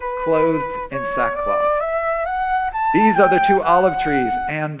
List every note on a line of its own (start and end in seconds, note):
0.00 0.90 B4
0.90 1.35 C#5
1.35 1.80 D5
1.80 2.25 E5
2.25 2.70 F#5
2.72 3.14 A5
3.14 3.59 G5
3.61 4.52 F#5